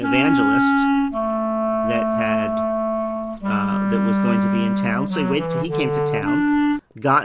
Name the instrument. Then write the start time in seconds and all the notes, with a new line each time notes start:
clarinet
0.00 C#4
1.11 A3
3.41 G3
5.09 F#3
5.36 E3
5.67 D3
6.22 D4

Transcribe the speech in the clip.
evangelist that had uh, that was going to be in town. So he waited till he came to town, got